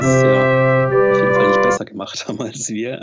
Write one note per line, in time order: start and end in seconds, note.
0.00 0.88 C3
0.00 1.34 G4
0.00 0.91 C5
0.00 0.88 E5
0.88 1.76 G3
0.88 1.77 B4
0.88 1.77 D5
1.34 1.77 F4